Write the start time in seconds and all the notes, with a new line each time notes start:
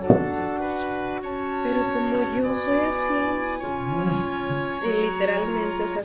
0.00 D4 F#4 A4 F#5
0.60 B4
1.22 C#4 C#5 A5
2.42 B3 D5 G#5
3.58 C#4 F4 C#5
4.81 F#3 F#4 A#5
5.42 F4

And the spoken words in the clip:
algo así, pero como yo soy así, Mm, y literalmente, o sea,